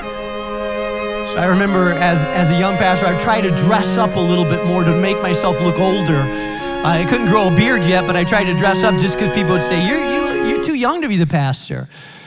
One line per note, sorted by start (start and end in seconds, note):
0.00 1.64 G#3
0.00 2.47 G#4
0.00 1.65 C5
0.00 1.66 D#5
1.64 2.05 C#4
1.64 4.10 C#5
1.64 3.31 F5
2.06 2.47 C4
2.47 2.88 A#3
2.47 4.12 A#4
2.90 3.29 G#3
3.29 4.11 F#3
3.29 5.74 D#5
4.10 6.59 G#3
4.10 5.76 G#4
4.10 6.56 C5
5.74 6.58 D#4
5.74 8.21 G#5
6.57 7.41 C#4
6.57 8.23 F4
6.57 9.04 C#5
7.41 8.20 A#3
8.20 9.02 F#3
8.20 9.87 F#4
8.20 9.02 A#5
9.02 9.84 B3
9.02 9.88 D#5
9.02 10.66 G#5
9.86 10.68 C#4
9.86 10.68 F4
9.86 10.29 C#5
10.30 10.68 G#4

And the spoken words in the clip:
So I remember as, as a young pastor, I'd try to dress up a little bit more to make myself look older. I couldn't grow a beard yet, but I tried to dress up just because people would say, You're, you, are you are too young to be the pastor.